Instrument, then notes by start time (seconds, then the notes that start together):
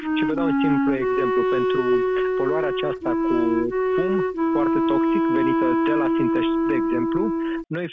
clarinet
0.00 D#4
0.32 C#4
0.97 F#4
3.01 E4
3.67 F#4
4.33 E4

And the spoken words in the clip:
Și vă dau un simplu exemplu. Pentru poluarea aceasta cu fum, foarte toxic venită de la Sinteș, de exemplu. Noi